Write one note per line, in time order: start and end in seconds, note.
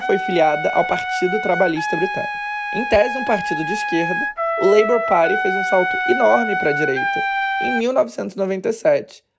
0.00 1.74 F#5
1.74 4.35 G#5
4.36 5.22 E5
5.22 6.95 F#5
6.95 7.81 G5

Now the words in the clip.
foi filiada ao Partido Trabalhista Britânico. Em tese, um partido de esquerda, o Labour Party fez um salto enorme para a direita em 1997,